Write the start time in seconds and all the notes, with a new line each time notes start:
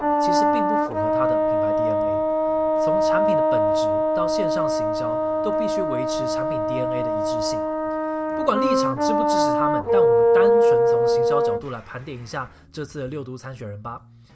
0.00 D4
0.91 D#4
8.51 C4
8.95 D4
9.83 A#3